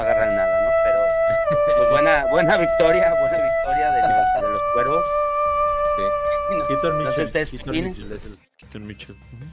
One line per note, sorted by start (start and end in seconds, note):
0.00 1.45 E5
1.45 2.18 D5
2.21 3.65 E5
3.65 4.38 F#5
4.39 7.32 D5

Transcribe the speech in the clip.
agarran nada, ¿no? Pero pues buena, buena victoria, buena victoria de los, de los cuervos. Sí. No, Mitchell, el, Mitchell.